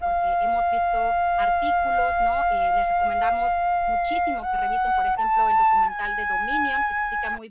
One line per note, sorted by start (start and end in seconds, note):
0.00 4.41 F5
4.41 5.15 F#5
5.16 5.88 A5
5.88 7.36 G#5